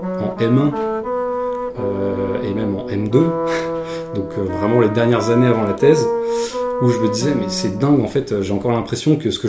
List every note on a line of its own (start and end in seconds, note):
0.00 0.34 F#3
0.35 0.69 G#3
0.70 1.02 A3
1.02 1.70 B3
1.74 3.10 B2
3.10 4.46 E3
4.46 5.12 D#4
5.12 5.79 E4
5.79 6.47 A#3
6.50 7.18 B3
7.19 7.87 F#3